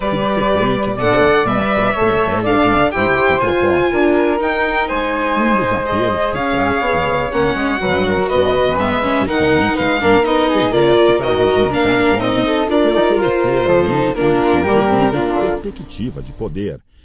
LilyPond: <<
  \new Staff \with { instrumentName = "violin" } { \time 4/4 \tempo 4 = 123 d''2 fis''4 e''4~ | e''4 f''4 g''4 gis''4~ | gis''4 g''4 gis''2 | dis''4 f''2 fis''4~ |
fis''4 dis''4 e''4 fis''4 | f''4 dis''4 d''4 dis''4 | f''4 dis''4 d''4 c''4~ | c''4 ais'2. | }
  \new Staff \with { instrumentName = "flute" } { \time 4/4 b'2 d''2 | cis''4 d''4 c''2 | ais'2 c''2~ | c''4 cis''2. |
b'8 ais'8 b'2 ais'4 | b'8 ais'4 gis'8 ais'2~ | ais'4. a'8 ais'2 | a'4 f'4 g'4 f'4 | }
  \new Staff \with { instrumentName = "viola" } { \time 4/4 g'2 a'4 b'4 | a'2 g'4 f'4~ | f'4 dis'2. | gis'2. cis'4 |
fis'2 b8 cis'8 dis'4~ | dis'8 d'8 dis'4 f'4 fis'4 | d'4 dis'4 f'2~ | f'8 dis'8 d'4 ais8 c'8 d'4 | }
  \new Staff \with { instrumentName = "bassoon" } { \time 4/4 g2 d4 g4 | a4 d'4 e'4 f'4 | d'4 dis'4 gis2~ | gis4 cis'4 b4 ais8 gis8 |
fis4 b4 gis4 dis4 | gis8 ais8 b4 ais4 dis4 | ais4 c'4 d'8 dis'8 f'4 | f4 ais4 g4 ais,8 d8 | }
>>